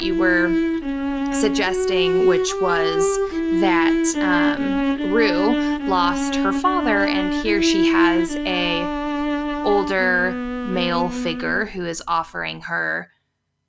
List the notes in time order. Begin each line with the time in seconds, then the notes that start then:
0.00 E4
0.81 C#4
1.64 F#4
2.47 G4
3.31 E4
4.14 D4
4.55 C#4
4.97 D4
5.80 C#4
6.63 D4
7.45 E4
8.28 D4
9.98 B3